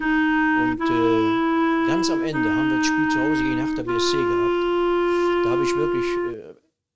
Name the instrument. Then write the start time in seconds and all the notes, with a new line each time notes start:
clarinet
0.00 D#4
0.77 E4
2.30 D#4
3.84 F4